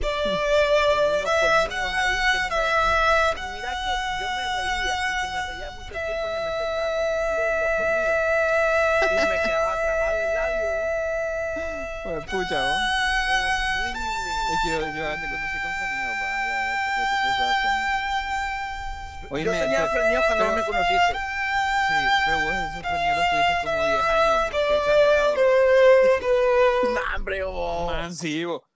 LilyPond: \new Staff \with { instrumentName = "violin" } { \time 4/4 \tempo 4 = 71 d''4. e''8 fis''4 e''4 | fis''2. e''4~ | e''1~ | e''2~ e''8 fis''4.~ |
fis''8 a''4 g''2~ g''8~ | g''2. e''4~ | e''8 f''8 g''2 f''4 | e''4 d''4 c''4 b'4 | }